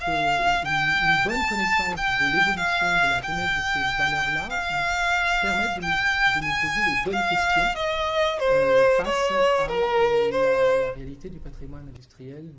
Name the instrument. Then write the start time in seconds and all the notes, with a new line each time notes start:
violin
0.00 F5
0.65 G5
1.28 A5
1.96 G5
2.56 F5
3.22 G5
4.49 F5
5.82 G5
6.41 G#5
7.12 F5
7.75 D#5
8.39 C5
9.04 C#5
9.68 A#4
10.31 C5